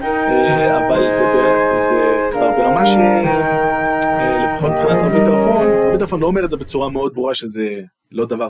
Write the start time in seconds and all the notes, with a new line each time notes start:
0.00 D#4 A#4 G5
0.47 D#3
0.93 G#3 C5 G#5
2.31 D4 A#4 F5
2.55 C4
2.78 G3 D4
3.23 D#3 D#4 G5
4.18 D#4
4.59 D#3 A#3 G4 D#5
4.85 F3 G#4
5.06 G3 D#4 A#4
5.30 C#4
5.52 G#3 C4 G#4